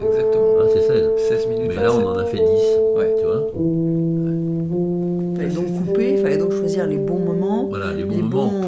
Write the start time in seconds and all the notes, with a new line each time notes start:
0.00 A3
1.76 A#3
2.35 A3
3.55 E3
4.70 F3
5.86 G3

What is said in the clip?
exactement. Hein, c'est 16. 16 minutes Mais là, on 27. en a fait 10. Ouais. Tu vois Fallait donc couper, fallait donc choisir les bons moments Voilà, les bons Les moments bons-